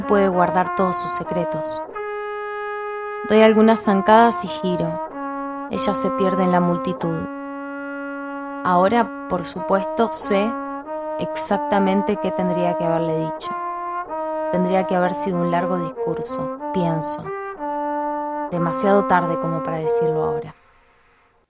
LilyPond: \new Staff \with { instrumentName = "trombone" } { \time 4/4 \tempo 4 = 94 cis'8 dis'8 f'4 dis'4 gis'4~ | gis'2 f'4 dis'4 | cis'4 c'2 cis'4~ | cis'2. dis'4 |
cis'4 dis'4 d'4 dis'4~ | dis'4 f'4 dis'4. d'8 | c'4 ais8 c'8 d'4 g'8 d'8~ | d'4 c'2 ais4 | }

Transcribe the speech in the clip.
puede guardar todos sus secretos. Doy algunas zancadas y giro. Ella se pierde en la multitud. Ahora, por supuesto, sé exactamente qué tendría que haberle dicho. Tendría que haber sido un largo discurso, pienso. Demasiado tarde como para decirlo ahora.